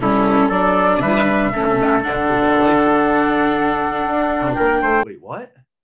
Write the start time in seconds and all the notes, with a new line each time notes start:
0.00 G3 C#4 E4 A4
0.48 F#3 D4 A4 D5
1.00 G3 B4 E5
1.52 A3 C#4 A4
2.02 D3 D4 F#5
4.05 D4
4.54 A#3 A#4 G5
4.82 A3 C5